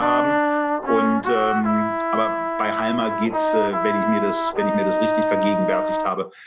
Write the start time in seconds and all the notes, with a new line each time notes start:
0.00 D4
0.85 C#4
1.23 F#4
1.64 E4
3.32 D#4
3.72 E4
4.56 D#4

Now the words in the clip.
haben Und ähm, aber bei Halmer geht's, äh, wenn ich mir das, wenn ich mir das richtig vergegenwärtigt habe,